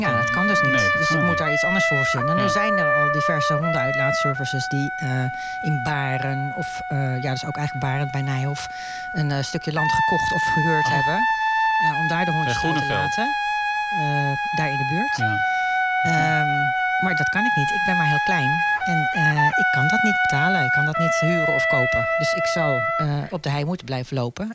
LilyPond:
\new Staff \with { instrumentName = "trumpet" } { \time 4/4 \tempo 4 = 83 d''2 e''4 d''4~ | d''4 e''4 fis''2~ | fis''1~ | fis''4. a''2~ a''8~ |
a''8 gis''2.~ gis''8~ | gis''4 fis''2. | gis''2 fis''8 gis''16 a''16 fis''4~ | fis''4 e''2. | }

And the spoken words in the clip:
Ja, dat kan dus niet. Nee, dus ik moet niet. daar iets anders voor verzinnen. Ja. Nu zijn er al diverse hondenuitlaatservices die eh, in Baren of eh, ja, dus ook eigenlijk Baren bij Nijhof een eh, stukje land gekocht of gehuurd Oh. hebben. om daar de hondjes uit te laten. Daar in de buurt. Ja. Ehm, maar dat kan ik niet. Ik ben maar heel klein. En eh, ik kan dat niet betalen. Ik kan dat niet huren of kopen. Dus ik zal eh, op de hei moeten blijven lopen.